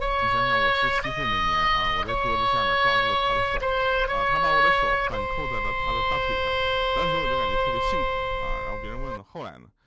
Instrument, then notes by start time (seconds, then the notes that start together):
oboe
0.00 C#5
1.03 D#5
2.07 C#5
3.61 C5
4.07 C#5
5.12 C5